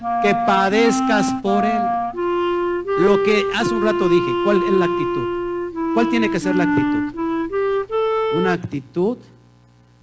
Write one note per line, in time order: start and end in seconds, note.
0.00 0.69 A#3
0.69 1.41 C4
1.43 2.13 A#3
2.13 2.84 F4
2.84 3.56 G4
3.59 5.72 F4
5.72 6.40 E4
6.40 7.11 D4
7.13 7.49 E4
7.49 7.85 G4
7.88 8.57 A4